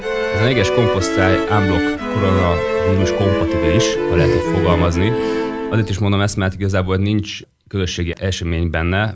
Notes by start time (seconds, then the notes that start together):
0.00 A3 A4 C5 F#5
0.50 B3 F#4 B4 D5
0.97 C#4 E4 A4 E5
1.48 D4 F#5
1.97 G#3 B3 B4 E5
2.46 A3 A4 C5
2.96 F4 B4 D5
3.19 G#3 E4
3.43 A3 A4 C5
3.94 D3 F4 B4
4.43 E3 E4 G#4
4.68 D4
4.89 A3 C4 E4 A4